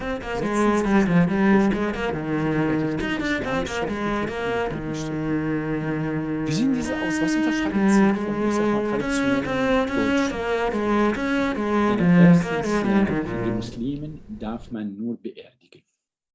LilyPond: \new Staff \with { instrumentName = "cello" } { \time 4/4 \tempo 4 = 140 c'8 ais8 gis4 g8 f8 g4 | gis8 ais8 dis2 dis'8 d'8 | c'8 ais8 gis4 ais4 dis4~ | dis1 |
dis'2 g4 gis4~ | gis4 cis'4 c'4 cis'4 | ais4 gis4 cis'4 gis4 | f4 ais8 gis8 g8 dis8 ais,4 | }